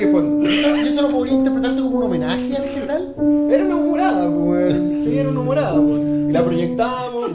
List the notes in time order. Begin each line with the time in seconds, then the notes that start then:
0.00 D4
1.28 C4
1.91 B3
2.54 C#4
3.18 D4
5.05 D3
5.72 D4
6.32 B3